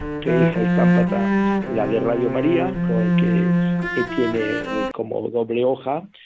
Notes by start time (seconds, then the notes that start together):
0.00 D3
0.26 E3
0.55 F3
1.07 G3
1.64 C3
2.74 F3
3.82 F4
4.08 E4
4.37 D4
4.64 C4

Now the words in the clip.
que esa estampa la de Radio María, con el que tiene eh, como doble hoja